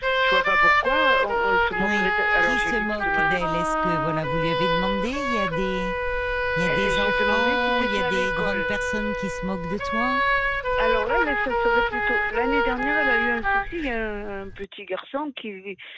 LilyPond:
\new Staff \with { instrumentName = "oboe" } { \time 4/4 \tempo 4 = 141 c''4 d''4 c''4 ais'4 | gis'2. g'4 | dis'2 b'2 | cis''4 b'2.~ |
b'1~ | b'2. cis''4~ | cis''4 b'4 ais'8 gis'8 ais'4 | gis'4 ais'4 gis'4. g'8 | }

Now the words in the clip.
je vois pas pourquoi on, on se moquerait. Alors Qui se moque demandé- d'elle? Est-ce que voilà, vous lui avez demandé? Il y a des, il y a Euh, des si enfants, il y a des grandes personnes qui se moquent de toi? Alors elle, ça serait plutôt. L'année dernière, elle a eu un souci. Il y a un, petit garçon qui